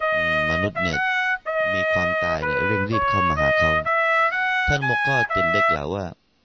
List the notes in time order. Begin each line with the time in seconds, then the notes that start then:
0.00 D#5
0.75 E5
0.91 F#5
1.45 D#5
2.40 B4
2.91 C#5
3.36 D#5
3.84 E5
4.31 F#5
4.80 G#5
5.29 E5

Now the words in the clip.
มนุษย์เนี่ยมีความตายเนี่ย เร่งรีบเข้ามาหาเขาท่านมก็เต็นได้กล่าวว่า